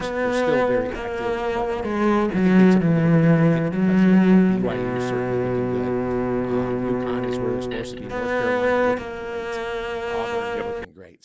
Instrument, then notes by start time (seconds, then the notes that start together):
cello
0.00 B3
0.95 A#3
1.83 G#3
2.34 F#3
2.80 E3
3.71 F#3
4.63 B2
8.09 B3
8.97 A#3